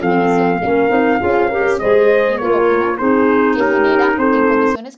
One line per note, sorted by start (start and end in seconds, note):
0.00 0.60 F3
0.00 0.60 C4
0.00 0.59 A4
0.00 1.78 F5
0.62 0.89 A#3
0.62 0.88 C#4
0.62 1.20 A#4
0.88 1.19 C4
0.88 1.18 D#4
1.19 1.81 C#4
1.19 1.49 F4
1.19 1.49 G#4
1.49 1.80 G4
1.49 1.78 A#4
1.78 2.41 G#3
1.78 2.40 G#4
1.78 2.40 C5
1.78 2.37 D#5
2.37 3.00 A#3
2.37 2.98 F4
2.37 2.98 A#4
2.37 2.97 C#5
2.97 3.57 C4
2.97 4.76 D#4
2.97 3.56 G#4
2.97 3.57 C5
3.56 4.16 C#4
3.56 4.15 G4
3.56 4.18 A#4
4.17 4.76 C4
4.17 4.76 A4
4.17 4.76 C5